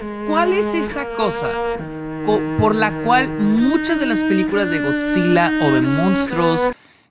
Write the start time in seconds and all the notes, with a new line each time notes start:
0.00 G#3
0.91 A#3
1.78 D#3
3.59 D#4
4.51 D4
5.39 D#4
5.83 C#4
6.29 B3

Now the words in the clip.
cuál es esa cosa por la cual muchas de las películas de Godzilla o de monstruos